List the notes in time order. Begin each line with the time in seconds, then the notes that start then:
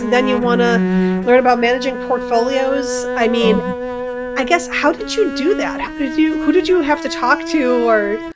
0.00 G#3
0.42 F#3
1.23 B3
4.99 C#4
5.85 D#4
6.67 E4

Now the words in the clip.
and then you wanna learn about managing portfolios." I mean, mm-hmm. I guess how did you do that? How did you who did you have to talk to, or